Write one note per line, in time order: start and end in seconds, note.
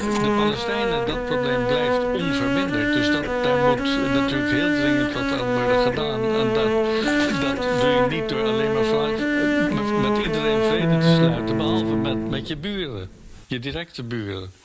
0.00 0.53 G#3
0.53 1.07 A#3
1.11 2.19 B3
2.19 2.69 C#4
2.69 3.23 D4
3.26 3.78 B3
3.78 4.31 C#4
4.31 5.12 D4
5.14 5.38 C#4
5.38 5.92 B3
5.95 7.03 A3
7.03 7.30 D4
7.31 7.56 C#4
7.56 8.10 B3
8.11 9.18 A3
9.18 9.70 D4
9.70 10.24 G#3
10.26 10.79 A3
10.79 11.33 E3
11.35 12.43 A2